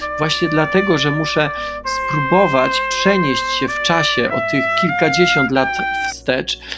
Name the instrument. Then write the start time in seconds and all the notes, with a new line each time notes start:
trumpet
0.00 D5
1.84 C5
3.67 D5
4.29 E5
4.88 F5
5.54 G5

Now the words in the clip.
Właśnie dlatego, że muszę spróbować przejść przenieść się w czasie o tych kilkadziesiąt lat wstecz